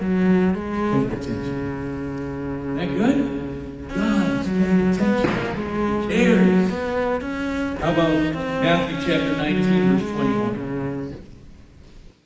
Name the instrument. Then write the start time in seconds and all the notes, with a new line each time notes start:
cello
0.00 F#3
0.54 G#3
1.15 C#3
3.89 C#4
4.45 F#3
4.99 B3
5.30 A#3
5.55 G#3
6.14 F#3
6.69 B3
7.20 C#4
7.82 D#4
8.33 C4
8.90 C#4
9.47 F#3
9.99 G#3
10.56 C#3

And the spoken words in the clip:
is paying attention. Isn't that good? God is paying attention. He cares. How about Matthew chapter 19, verse 21?